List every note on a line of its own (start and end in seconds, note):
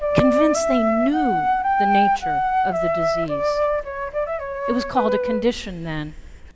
0.00 0.54 D5
0.54 1.09 E5
1.11 1.63 F#5
1.63 2.18 G5
2.20 2.71 F#5
2.71 3.26 E5
3.27 3.82 D5
3.84 4.11 C#5
4.13 4.26 D5
4.26 4.39 E5
4.39 4.93 C#5
4.93 5.48 B4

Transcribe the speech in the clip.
convinced they knew the nature of the disease. It was called a condition then,